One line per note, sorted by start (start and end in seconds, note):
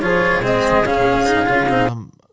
0.00 0.43 F3
0.00 0.42 F4
0.00 1.89 G#4
0.00 0.42 C#5
0.42 0.82 G#3
0.42 0.84 C4
0.42 0.86 D#5
0.82 1.45 C#3
0.82 1.25 C#4
0.82 1.89 F5
1.25 1.46 D#4
1.46 1.69 C#4
1.46 1.67 F4
1.68 1.89 C4
1.68 1.89 D#4